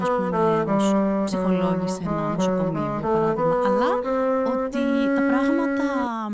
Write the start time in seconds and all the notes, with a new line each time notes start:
0.00 B3
0.31 A3
0.66 G3
1.31 F#3
2.04 G#3
2.37 F#3
2.73 G#3
3.02 A3
3.35 B3
4.03 C4
4.72 C#4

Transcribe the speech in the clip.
ας πούμε ως ψυχολόγοι σε ένα νοσοκομείο για παράδειγμα. Αλλά ότι τα πράγματα